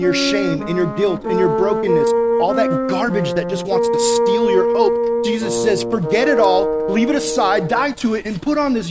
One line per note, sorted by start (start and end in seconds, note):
0.00 0.57 C#4
0.57 1.19 G#3
1.23 1.85 A3
1.85 2.46 A#3
2.46 3.07 C4
3.07 3.69 F3
3.69 5.38 A#3
5.38 6.00 A#2
6.00 7.86 D#3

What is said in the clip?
your shame and your guilt and your brokenness, all that garbage that just wants to steal your hope. Jesus says, forget it all, leave it aside, die to it, and put on this